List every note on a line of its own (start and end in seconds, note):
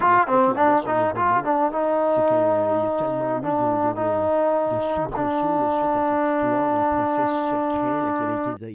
0.00 0.27 F4
0.27 0.55 C4
0.55 0.83 D4
0.86 1.15 D#4
1.15 1.44 F4
1.44 1.71 D4
1.71 3.42 D#4
3.42 3.95 D4
3.95 5.10 D#4
5.15 8.57 D4